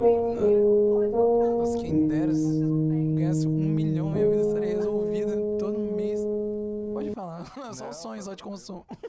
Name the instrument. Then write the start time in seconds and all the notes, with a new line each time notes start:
tuba
0.00 A#3
0.39 G#3
1.12 A#3
1.88 D#3
4.14 G#3